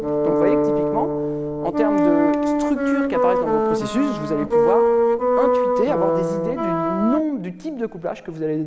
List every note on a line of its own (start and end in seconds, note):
0.00 1.71 D3
1.71 2.74 D4
2.74 3.08 C#4
3.11 3.44 B3
3.44 3.78 A3
3.78 4.47 G#3
4.49 5.18 A#3
5.18 5.86 B3
5.86 6.54 E3
6.54 7.21 E4